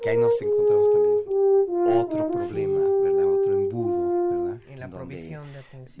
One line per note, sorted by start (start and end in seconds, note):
0.00 0.40 A#4
0.40 1.23 G#4
1.26 1.67 G4
1.67 2.07 F4
2.07 2.28 D#4
2.28 2.49 F4
2.53 3.75 G4
3.75 4.58 F4